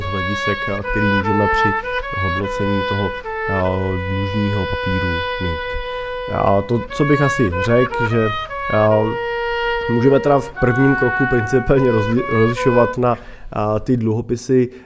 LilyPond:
\new Staff \with { instrumentName = "oboe" } { \time 4/4 \tempo 4 = 148 cis''2 b'4 a'4~ | a'8 b'8 cis''4 b'2 | a'4 b'2.~ | b'1~ |
b'4 cis''4. b'8 cis''8 ais'8 | dis''4 cis''4 ais'2~ | ais'2 fis'2~ | fis'4 b'4 cis''4 b'4 | }